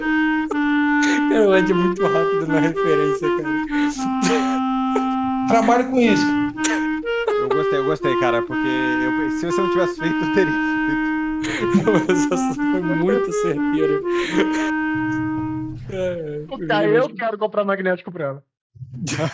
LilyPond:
\new Staff \with { instrumentName = "clarinet" } { \time 4/4 \tempo 4 = 122 dis'4 d'2 dis'8 f'8 | g'4 d'8 g'4 f'8 dis'8 d'8 | c'1~ | c'16 d'4 dis'4 ais'8 gis'8 g'8.~ |
g'16 f'4 dis'2 f'8.~ | f'16 dis'2.~ dis'16 f'8 | dis'8 d'8 c'8 d'8 dis'8 g'8 gis'8 d'8 | g'8 f'8 dis'2. | }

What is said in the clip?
Cara, o Ed é muito rápido na referência, cara. Trabalhe com isso. Eu gostei, eu gostei, cara, porque eu, se você não tivesse feito, eu teria feito. Mas essa foi muito certeira. É, O cara, eu quero comprar magnético pra ela.